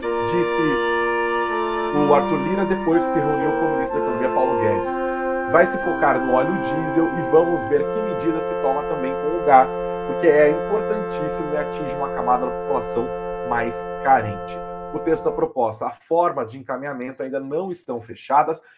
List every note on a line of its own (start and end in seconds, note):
0.00 1.46 A#3
0.00 2.90 F4
0.00 2.91 D5
0.00 2.91 A#5
1.48 1.92 A3
1.92 2.89 G3
2.89 3.37 C4
2.89 3.88 E4
2.89 15.46 C5
2.89 3.88 G5
3.38 3.86 A#3
3.88 4.38 A3
3.88 5.81 F4
3.88 4.84 A5
4.38 4.83 A#3
4.83 5.79 C4
4.83 7.73 G5
5.79 7.73 C3
5.79 7.75 E4
7.73 15.46 F3
7.73 15.46 A4
7.73 15.46 F5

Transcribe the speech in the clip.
Disse o Arthur Lira, depois se reuniu com o ministro da Economia, Paulo Guedes vai se focar no óleo diesel e vamos ver que medidas se toma também com o gás, porque é importantíssimo e atinge uma camada da população mais carente. O texto da proposta, a forma de encaminhamento ainda não estão fechadas,